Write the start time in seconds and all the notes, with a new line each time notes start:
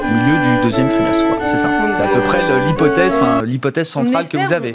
0.00 B3 D4 B4 G5
0.70 C#4 E4 A4 E5
1.38 D4 F#5
2.04 G3 B4 G5
2.75 A3 C#4 C#5 F#5
3.09 A#3 E5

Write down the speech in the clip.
Milieu du deuxième trimestre, quoi. C'est ça. C'est à peu près l'hypothèse, enfin l'hypothèse centrale que vous avez.